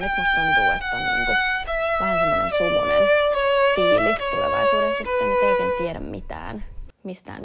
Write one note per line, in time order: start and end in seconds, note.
0.00 0.80 G5
0.80 1.65 F#5
1.67 2.51 E5
2.51 3.33 D5
3.33 3.76 C#5
3.76 3.97 D5
3.97 4.18 E5
4.18 5.03 C#5
5.05 5.89 B4